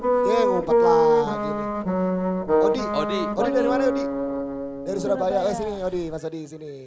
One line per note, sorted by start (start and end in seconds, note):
0.00 0.61 B3
0.67 1.24 A#3
1.24 1.84 G#3
1.84 2.45 F#3
2.47 2.75 D#3
2.75 3.36 G#3
3.37 5.18 C#3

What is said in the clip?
ya ngumpet lagi nih. Odi. Odi. Odi dari Odi. mana Odi? Dari Surabaya. Surabaya. Eh sini Odi, Mas Odi sini.